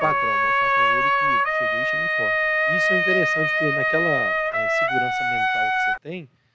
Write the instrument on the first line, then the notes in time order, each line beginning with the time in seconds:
trumpet
0.00 C#5
1.44 D#5
4.52 E5
4.88 F#5